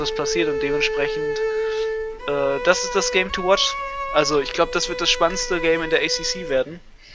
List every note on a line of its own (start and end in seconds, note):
0.00 2.18 A4
2.19 3.28 B4
3.28 4.37 C#5
4.37 6.56 B4